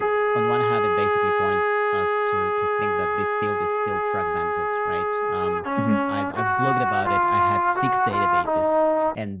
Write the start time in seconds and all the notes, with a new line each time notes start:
0.00 G#4
5.64 C#4
6.35 F#4
7.06 F4
7.76 F#4
8.12 F4
8.45 D#4